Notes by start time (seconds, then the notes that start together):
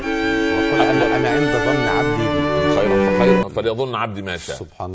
0.00 C#4 E4 A4 G5
1.25 D4 F#5
1.88 D3
2.18 D5
2.47 F#4
2.83 G3 G4 B4
3.11 F#3 B4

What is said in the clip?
وقل أنا أنا عند ظن عبدي بي إن خيرا فخير فليظن عبدي ما شاء سبحان